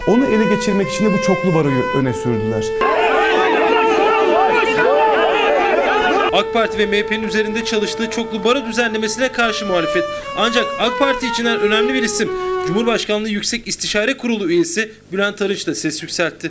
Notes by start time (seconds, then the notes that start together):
0.00 B4
0.81 C5
1.63 B4
2.04 A4
9.39 D5
10.23 C#5
10.83 B4
11.20 A#4
11.43 G#4
12.24 F#4